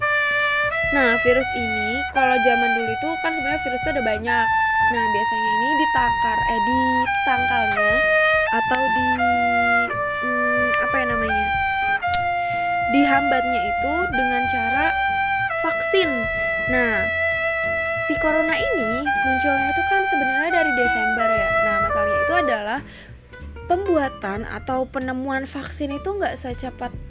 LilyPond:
\new Staff \with { instrumentName = "trumpet" } { \time 4/4 \tempo 4 = 85 d''4 e''4 fis''4 g''4 | fis''2 a''4 ais''4~ | ais''2 g''4 dis''4 | a''4 f''4 d''2 |
g''4 f''2. | g''2 e''2~ | e''2. g''4~ | g''4 fis''4 e''4 d''4 | }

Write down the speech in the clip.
Nah, virus ini kalau zaman dulu itu kan sebenarnya virus itu ada banyak. Nah, biasanya ini ditakar eh di tangkalnya atau di hmm, apa ya namanya? Dihambatnya itu dengan cara vaksin. Nah, si corona ini munculnya itu kan sebenarnya dari Desember ya. Nah, masalahnya itu adalah pembuatan atau penemuan vaksin itu nggak secepat